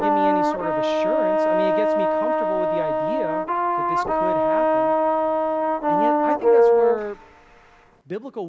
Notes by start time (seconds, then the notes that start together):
0.00 D4
0.59 D#4
3.47 F4
4.07 D#4
5.81 D4
6.39 A#3